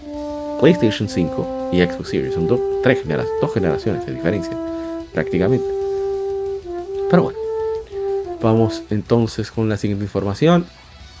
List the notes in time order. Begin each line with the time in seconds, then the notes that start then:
0.00 D4
1.01 C4
2.04 G4
3.05 A4
3.55 G4
3.82 F4
4.05 E4
5.12 G4
6.64 F4
6.84 G4
7.33 A4
7.90 G4
8.25 F4
8.36 E4